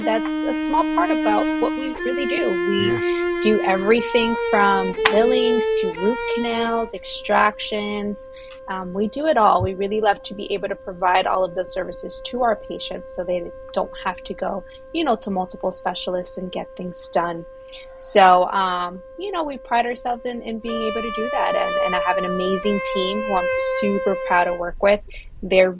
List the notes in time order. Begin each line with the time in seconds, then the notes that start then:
0.00 D#4
1.98 F4
3.95 A#4
4.96 A4
5.95 A#4
6.92 C5
20.68 D5
22.63 C5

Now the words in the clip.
that's a small part about what we really do. We yeah. do everything from fillings to root canals, extractions. Um, we do it all. We really love to be able to provide all of those services to our patients so they don't have to go, you know, to multiple specialists and get things done. So, um, you know, we pride ourselves in, in being able to do that. And, and I have an amazing team who I'm super proud to work with. They're